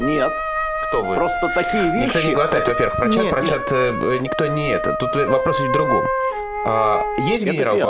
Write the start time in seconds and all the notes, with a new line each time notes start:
0.00 D#5
1.02 F5
2.11 D#5
3.16 C#5
4.24 D#5
5.26 C5
6.31 G#4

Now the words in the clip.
Нет. Кто вы? Просто такие вещи... Никто не глотает, во-первых, про чат, нет, про нет. чат э, никто не это. Тут вопрос в другом. А, есть это генерал пиар.